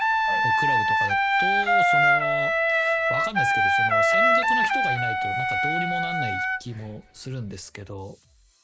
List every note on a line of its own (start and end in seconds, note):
0.00 1.09 A5
1.09 1.65 G5
1.65 2.20 F5
2.20 3.31 E5
3.34 3.90 G5
3.90 4.42 E5
4.42 4.69 A5
4.69 4.96 G5
4.96 6.63 F#5